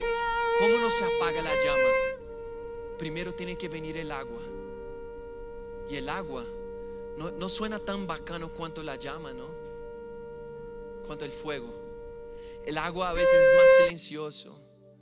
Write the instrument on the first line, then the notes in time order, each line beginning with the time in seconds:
violin
0.00 A#4
1.47 C5
2.16 A#4
13.16 C5